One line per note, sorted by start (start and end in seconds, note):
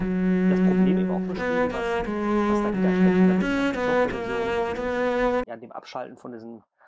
0.00 1.35 F#3
1.38 1.70 B3
1.70 2.05 A#3
2.05 2.73 G#3
2.73 3.41 F#3
3.41 3.74 C#4
3.74 4.08 B3
4.11 4.75 A#3
4.75 5.44 B3